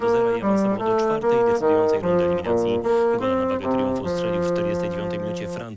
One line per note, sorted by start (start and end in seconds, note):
0.00 0.38 A#3
0.41 0.78 G3
0.78 1.18 A3
1.21 1.59 A#3
1.59 2.00 D#3
2.01 2.41 F3
2.44 2.83 A#2
2.83 3.19 A#3
3.19 3.60 C4
3.61 4.02 C3
4.03 5.64 F3